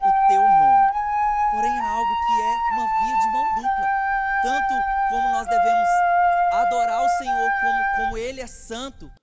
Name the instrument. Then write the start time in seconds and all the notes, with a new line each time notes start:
flute
0.00 G5
0.90 G#5
1.79 A#5
2.70 A5
3.62 G5
5.44 F5
7.23 G5